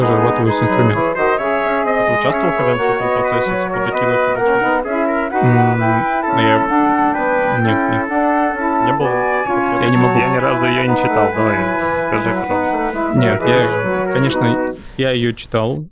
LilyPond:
<<
  \new Staff \with { instrumentName = "flute" } { \time 4/4 \tempo 4 = 130 gis'4 b'4 cis''8 dis''8 e''4 | dis''4 e''4 fis''8 dis''4 cis''8~ | cis''8 dis''4 fis''4 e''4 fis''8~ | fis''8 g''4 a''4 fis''4 g''8~ |
g''4. fis''4 a''4 gis''8~ | gis''4. a''4 gis''4 fis''8~ | fis''8 gis''2~ gis''16 fis''4~ fis''16 | e''4 dis''8 cis''4. b'4 | }
  \new Staff \with { instrumentName = "trumpet" } { \time 4/4 dis'4 gis'4. c''8 cis''4 | dis''4 cis''2 b'4 | ais'8 b'4 ais'4 gis'8 ais'8 b'8~ | b'4. a'2 b'8~ |
b'8 a'2. d''8~ | d''8 cis''2 b'4.~ | b'1~ | b'8 ais'8 b'4. ais'8 fis'4 | }
  \new Staff \with { instrumentName = "saxophone" } { \time 4/4 b4 dis'4 e'8 fis'8 gis'4~ | gis'2 fis'2~ | fis'4. cis'8 dis'8 e'4 fis'8~ | fis'8 e'2 d'4.~ |
d'8 e'4 d'4 e'4 fis'8~ | fis'8 f'4 fis'4 e'4 dis'8~ | dis'8 e'2~ e'8 dis'4 | e'8 fis'8 gis'4 fis'8. e'16 dis'4 | }
  \new Staff \with { instrumentName = "bassoon" } { \time 4/4 gis4. fis8 e8 dis8 cis8 cis'8 | c'8 gis8 cis'8 b8 ais8 b4 fis8~ | fis8 b4 ais8 b8 cis'4 dis'8~ | dis'8 e'4 cis'4 d'4 b8~ |
b8 cis'4 d'4 cis'4 b8~ | b8 cis'4 fis4 e'4 b8 | a8 gis8 fis8 e8. gis16 fis8 b8 a8 | gis8 fis8 e4 fis4 b,4 | }
>>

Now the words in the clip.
разрабатываются инструменты. А ты участвовал когда-нибудь в этом процессе, типа докинуть туда что-нибудь? Mm, я... Нет, нет. Не было потребности? Я не могу... Я ни разу ее не читал, давай, скажи правду. Нет, я, конечно, я ее читал.